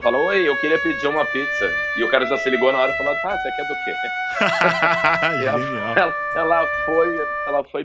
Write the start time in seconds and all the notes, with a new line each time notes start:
0.01 C#5
1.09 D5
2.19 E5
3.28 F#5
4.35 E5
5.45 D5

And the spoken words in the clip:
falar: Oi, eu queria pedir uma pizza. E o cara já se ligou na hora e falou: Tá, você quer do quê? Genial. Ela, ela, foi, ela foi